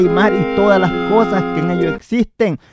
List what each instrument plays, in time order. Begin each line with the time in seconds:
0.00 tuba G#3, clarinet C4 G#4, oboe F5
0.23 clarinet A#4
0.67 tuba G3
0.88 tuba F3, clarinet G#4
1.74 tuba G3, clarinet A#4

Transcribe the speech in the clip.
y mar y todas las cosas que en ello existen.